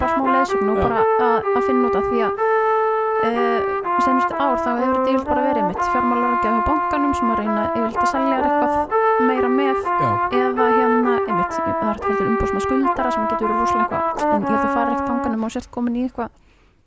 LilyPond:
\new Staff \with { instrumentName = "trombone" } { \time 4/4 \tempo 4 = 125 e'8 f'8 g'4 a'4 g'4~ | g'4 a'2 g'4 | f'4 e'4 c'4 d'4 | f'2.~ f'8 e'8~ |
e'8 f'8 e'8 d'4 a'4 g'8~ | g'8 f'4 g'8 a'4 g'8 f'8 | e'4 g'4.~ g'16 f'16 e'4 | f'4 e'8 d'8 cis'2 | }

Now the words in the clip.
bara smá leiðsögn og Já. bara að, að finna út af því að uh, senustu ár þá hefur þetta yfirleitt bara verið mitt fjármálar hjá bankanum sem að reyna yfirleitt að selja eitthvað meira með já, eða hérna, einmitt, það er að fara til umbúðsma skuldara sem getur verið rosalega eitthvað en ég held að þú farir ekki þanganum og sért komin í eitthvað.